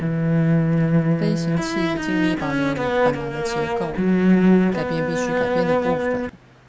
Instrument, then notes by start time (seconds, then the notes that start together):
cello
0.00 E3
1.57 E4
1.96 D#4
2.39 C#4
2.76 B3
3.14 A#3
3.97 F#3
4.73 B3